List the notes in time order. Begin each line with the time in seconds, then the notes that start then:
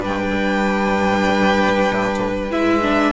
0.00 G3 D4 B4 G5
2.50 G#3 E4 E5
2.81 D4